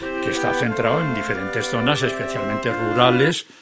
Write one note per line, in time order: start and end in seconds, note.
0.00 0.33 C4
0.00 0.65 E4
0.00 0.68 G4
0.00 0.35 C5
0.33 0.66 B3
0.33 0.64 G5
0.64 1.32 A3
0.64 1.34 A4
0.64 1.34 C5
0.64 1.97 F5
1.32 1.98 B3
1.32 2.66 G4
1.32 2.34 D5
1.99 2.66 C4
1.99 2.65 E5
2.35 3.02 C5
2.65 3.31 D4
2.65 3.31 F4
2.65 3.31 F5
3.02 3.31 B4